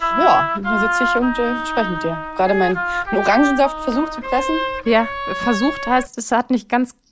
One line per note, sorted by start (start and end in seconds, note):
0.00 0.58 E4
0.64 1.20 F4
1.20 2.42 D#4
2.44 2.74 G#4
2.74 3.04 F4
3.05 3.62 G4
3.62 4.21 D#4
4.21 4.82 C5
4.84 6.06 C#5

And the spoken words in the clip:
Ja, da sitze ich und äh, spreche mit dir. Gerade meinen Orangensaft versucht zu pressen. Ja, versucht heißt, es hat nicht ganz